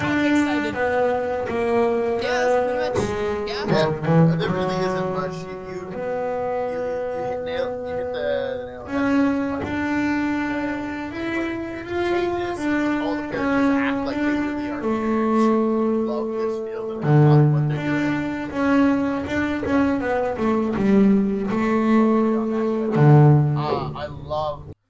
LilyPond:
\new Staff \with { instrumentName = "double bass" } { \time 4/4 \tempo 4 = 81 d'4 b4 ais4 b4 | gis4 dis8 e8 fis2 | b1 | cis'4 d'2 e'4 |
f'4 d'4 cis'4 d'4 | a2. d4 | d'4 cis'4 d'8 cis'8 b8 a8 | g4 a2 d4 | }